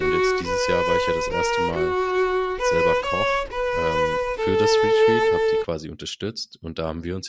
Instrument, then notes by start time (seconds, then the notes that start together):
violin
0.00 F#4
0.44 B4
1.29 A#4
1.75 F#4
2.58 B4
3.02 C#5
3.51 B4
4.37 A4